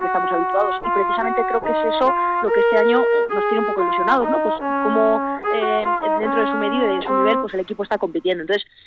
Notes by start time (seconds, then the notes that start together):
0.00 F#4
0.83 F4
1.20 F#4
1.64 D#4
2.06 F4
2.46 A#4
3.29 G#4
3.78 F4
4.22 D#4
4.59 C#4
5.43 G#4
5.61 F#4
5.84 F4
6.01 D#4
6.23 C#4
7.07 C4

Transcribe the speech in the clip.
que estamos habituados. Y precisamente creo que es eso lo que este año nos tiene un poco ilusionados, ¿no? Pues como eh, dentro de su medida y de su nivel, pues el equipo está compitiendo. Entonces,